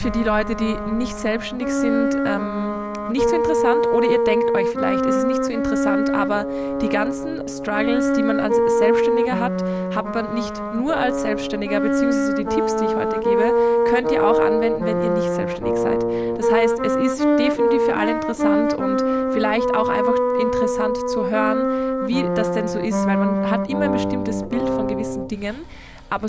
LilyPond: \new Staff \with { instrumentName = "bassoon" } { \time 4/4 \tempo 4 = 76 gis2 cis'4 gis4 | ais2 c'4 cis'4 | cis4.~ cis16 cis'4 ais4 fis16~ | fis8. gis4 cis4 cis'4 a16~ |
a8. ais4 dis4 f4 ais,16~ | ais,8. ais8 c'8 d'8 ais8 dis'8 d'8 c'16~ | c'8. b2~ b16 c'4 | f4 g4 g,4 c4 | }